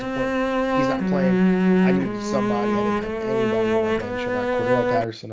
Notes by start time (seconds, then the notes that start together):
0.00 C4
0.99 F#3
2.03 G#3
3.02 A3
4.00 B3